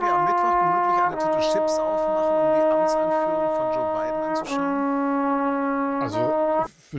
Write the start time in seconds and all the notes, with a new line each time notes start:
0.00 F4
1.12 D#4
4.46 C#4
6.11 D#4